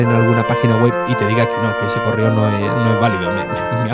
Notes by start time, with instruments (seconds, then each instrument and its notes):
0.00 bassoon A3, trombone F4, trumpet C5, clarinet C5
0.41 bassoon A#3, clarinet D5
0.67 trumpet A#4
0.88 bassoon F3, trumpet A4, clarinet C5
1.09 bassoon A3, trumpet C5
1.31 bassoon A#3, clarinet D5
1.52 trumpet A#4
1.75 bassoon A#2
2.18 bassoon C3, trombone D#4, clarinet D#5
2.41 trumpet A4
2.58 bassoon D3, trombone F4, clarinet D5
2.65 trumpet A#4
2.83 bassoon D#3
3.04 bassoon F3, clarinet C5
3.23 trombone D#4
3.36 trombone D4
3.47 trombone D#4, trumpet A4